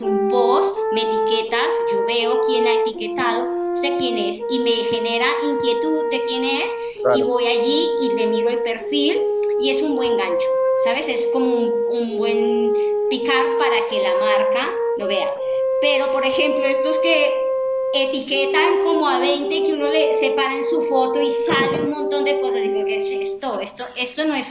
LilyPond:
\new Staff \with { instrumentName = "horn" } { \time 4/4 \tempo 4 = 82 g'4 a'4 ais'4 a'4 | f'2 ais'2~ | ais'4. gis'8 ais'2 | gis'4. ais'8 c''4 ais'4~ |
ais'8 gis'4. ais'4 c''4 | ais'8 cis''8 c''2.~ | c''4 g'4 f'8 g'8 a'4 | ais'2 g'2 | }